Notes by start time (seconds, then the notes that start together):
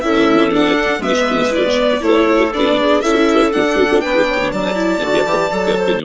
0.00 C#4 E4 A4 E5
0.49 D4 F#5
0.98 G#3 B3 B4 E5
1.50 E4 D5
1.63 B3
2.00 A3 E4 A4 C#5
2.52 B3 D4 D5
2.79 G#4
3.00 C#4 E4 A4 E5
3.52 D4 F#5
4.00 B3 B4 G5
4.29 C#5
4.52 F#3 D5 A5
4.74 E4
5.00 D3 F#4
5.24 E3 G4
5.51 F#3 A4
5.76 C5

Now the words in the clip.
Ман Юнайтед нищо не свърши по фланговете и съответно фулбековете на Юнайтед не бяха подкрепени